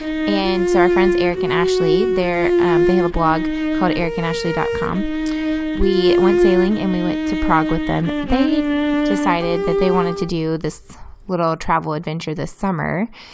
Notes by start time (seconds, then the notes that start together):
0.00 D#4
0.43 F4
1.33 F#4
2.21 F4
3.14 D#4
4.01 A#4
4.93 D#4
5.81 F4
6.70 D#4
8.05 D4
8.27 C4
8.47 D4
9.39 G4